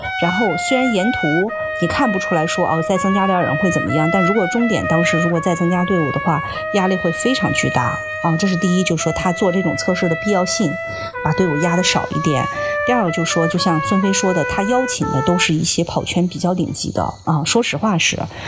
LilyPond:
\new Staff \with { instrumentName = "trumpet" } { \time 4/4 \tempo 4 = 124 fis''4 f''4 fis''4 dis''4~ | dis''2 cis''4 dis''4 | e''4 fis''8 e''8 dis''4 cis''4~ | cis''4. dis''2~ dis''8~ |
dis''2~ dis''8 e''4.~ | e''2. b'4~ | b'4 cis''4 d''4 e''8 d''8 | cis''4 b'2 a'4 | }